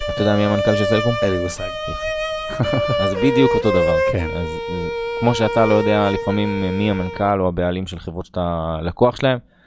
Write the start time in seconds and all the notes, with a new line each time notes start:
0.00 D5
1.57 D#5
2.63 D5
3.15 A#4
3.62 C5
4.18 A#4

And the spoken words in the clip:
אתה יודע מי המנכ"ל של סלקום? אין לי מושג. יפה. אז בדיוק אותו דבר. כן. אז כמו שאתה לא יודע לפעמים מי המנכ"ל או הבעלים של חברות שאתה לקוח שלהם,